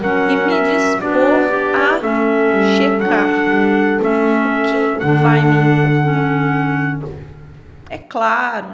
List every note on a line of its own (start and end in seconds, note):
0.00 1.02 F#3
0.00 1.01 C#4
0.00 1.00 A#4
0.00 0.50 F#5
0.50 1.00 E5
1.01 2.01 B3
1.01 1.49 D4
1.01 1.50 F#4
1.01 2.01 D5
1.49 2.00 D4
1.49 1.99 G4
2.00 2.50 A3
2.00 3.02 C#4
2.00 7.00 A4
2.00 3.00 E5
2.50 3.00 G3
3.00 3.49 F#3
3.00 4.01 D4
3.00 4.00 F#5
3.49 3.99 G3
4.01 5.02 A3
4.01 5.01 C#4
4.01 4.99 E5
4.99 7.02 D3
4.99 6.03 D4
4.99 6.99 F#5
6.03 7.02 C#4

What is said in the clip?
e me dispor a checar o que vai me importar? É claro,